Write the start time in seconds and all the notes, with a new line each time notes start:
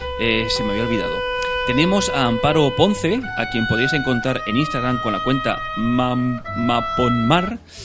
0.00 B4
3.22 F#5
4.26 D#5
6.44 E5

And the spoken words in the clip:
eh, se me había olvidado. Tenemos a Amparo Ponce, a quien podéis encontrar en Instagram con la cuenta Maponmar,